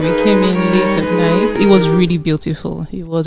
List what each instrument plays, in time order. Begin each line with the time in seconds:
0.00 cello A#3, violin D#4 B4, viola G#4
0.28 cello G#3
0.51 cello G3, viola D#4, violin A#4 C#5
1.00 cello G#3, violin G#4 B4
1.54 cello D#3, violin A#4
1.79 violin G4